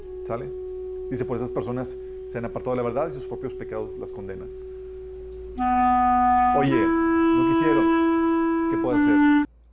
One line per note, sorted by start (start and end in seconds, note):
0.00 5.56 F#4
5.56 6.67 B3
6.68 8.89 E4
8.89 9.44 D4